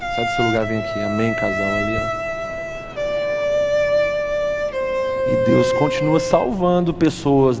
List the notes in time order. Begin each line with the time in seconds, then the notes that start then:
0.00 F5
0.61 E5
2.96 D5
4.72 C5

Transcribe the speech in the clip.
Sai do seu lugar, vem aqui. Amém, casal ali, ó. E Deus continua salvando pessoas